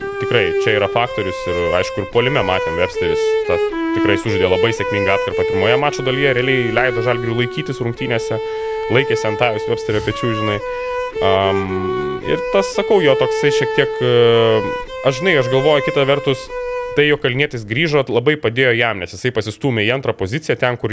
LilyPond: \new Staff \with { instrumentName = "violin" } { \time 4/4 \tempo 4 = 113 g'2 c''2 | b'4. a'4 gis'8 e'4 | a'4 b'4 a'4 fis'4~ | fis'2. a'4~ |
a'2. cis''4 | b'4 a'8 g'8 fis'4 b'4 | a'2. b'4 | c''2. b'4 | }